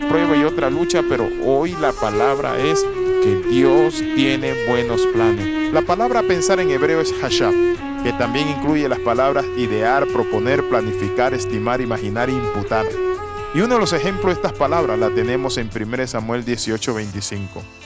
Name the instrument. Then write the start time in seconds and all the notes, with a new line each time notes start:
viola
0.00 D4
0.47 F4
1.71 G4
1.96 G#4
2.46 G4
2.93 F#4
3.44 F4
3.92 D#4
4.41 A#4
4.89 F#4
5.13 F4
5.37 D#4
5.73 F4
5.85 F#4
7.28 F4
7.79 C#4
8.78 F#4
12.16 G#4
12.70 A4
12.93 F#4
13.17 G#4
14.64 F#4